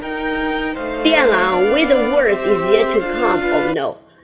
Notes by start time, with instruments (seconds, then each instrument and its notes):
0.00 cello D#4, viola D#4, violin A#4 G5
0.73 cello A3, violin C5 F5
1.49 cello B3, viola D4, violin D5
2.25 cello C4, viola G4, violin C5 E5
2.99 cello D4, viola F4, violin F5
3.42 violin B4